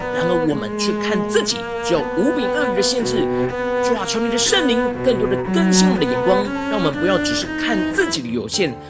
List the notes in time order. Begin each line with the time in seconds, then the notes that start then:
0.00 B3
0.51 G#3
1.48 A#3
1.99 B3
3.01 B2
3.49 B3
3.96 A#3
4.48 B3
4.95 B2
5.47 F#3
5.96 B3
6.45 C#4
6.94 D4
7.45 D#4
7.97 E4